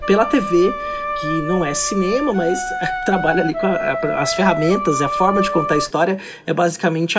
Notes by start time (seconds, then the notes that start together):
0.01 D5
2.33 F#5
3.53 E5
4.69 D5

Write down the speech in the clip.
Pela TV, que não é cinema, mas trabalha ali com a, as ferramentas e a forma de contar a história é basicamente